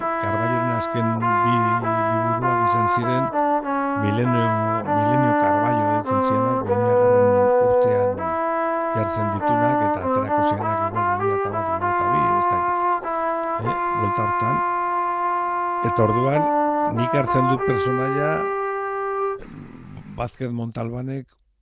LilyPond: \new Staff \with { instrumentName = "trombone" } { \time 4/4 \tempo 4 = 99 e'2 f'4 e'4 | f'4 e'8 d'8 cis'4 e'4 | d'2 c'4 b4~ | b4. e'2 d'8~ |
d'8 c'8 d'8 e'8 f'8 g'8 e'8 f'8~ | f'4. e'4 f'4.~ | f'2. d'4 | e'8 f'8 g'2. | }